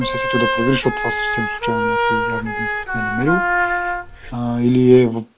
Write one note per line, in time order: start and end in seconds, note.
0.00 0.81 C5
0.82 1.61 G#4
1.61 2.42 A#4
2.45 2.86 G#4
2.86 3.25 F#4
3.25 4.06 F4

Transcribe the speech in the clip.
не се е сетил да провери, защото това съвсем случайно някой явно го е намерил. А, или е